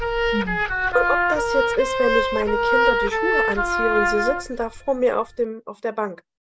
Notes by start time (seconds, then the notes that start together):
0.00 A#4
0.46 G#4
0.68 F#4
0.92 F4
1.35 A#4
1.78 C5
2.46 A#4
3.10 A4
3.56 F4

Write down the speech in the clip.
Hm. Und ob das jetzt ist, wenn ich meine Kinder die Schuhe anziehe und sie sitzen da vor mir auf, dem, auf der Bank